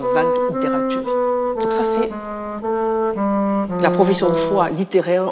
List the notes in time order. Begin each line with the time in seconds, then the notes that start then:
0.00 B3
0.51 C4
1.03 B3
1.54 A3
2.09 G#3
2.61 A3
3.14 G3
3.67 F3
4.19 E3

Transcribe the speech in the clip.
vague littérature. Donc ça, c'est la profession de foi littéraire,